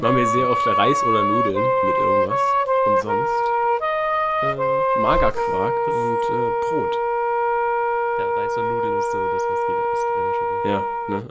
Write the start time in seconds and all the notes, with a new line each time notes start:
0.00 C#5
1.53 C5
2.27 C#5
2.65 C5
3.06 A#4
3.79 D#5
4.56 C5
5.34 A#4